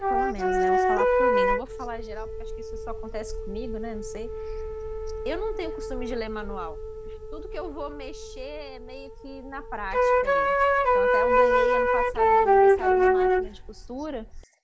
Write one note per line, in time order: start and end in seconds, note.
0.00 0.32 G4
0.37 0.97 F#4
0.97 1.60 B4
1.60 9.90 A4
9.93 10.24 B4
10.25 10.85 C#5
10.85 12.12 B4
12.16 12.45 A4
12.45 12.77 G4
12.80 13.44 F#4